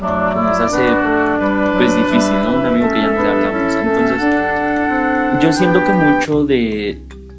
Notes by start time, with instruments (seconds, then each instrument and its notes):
0.00 bassoon F#3, clarinet A3, oboe D4, flute D5
0.34 oboe E4
0.68 bassoon B3, clarinet D4, oboe F#4
1.02 bassoon A3
1.38 bassoon G3, oboe B4
1.73 bassoon F#3
2.08 bassoon G3, flute E5
2.46 bassoon E3
2.79 bassoon A3, clarinet C#4, oboe A4
3.15 bassoon B3, clarinet D4
3.50 bassoon C#4, clarinet E4
3.83 bassoon A3, clarinet C#4
4.17 bassoon D4, clarinet D4, flute F#5
4.89 bassoon C4
5.55 bassoon B3, oboe G4, flute G5